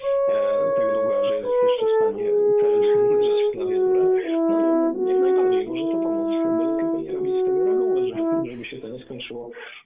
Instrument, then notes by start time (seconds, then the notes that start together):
horn
0.00 C#5
1.43 B4
1.77 A4
2.14 G#4
3.56 F#4
4.23 E4
4.94 F#4
5.65 E4
7.07 F#4
8.13 E4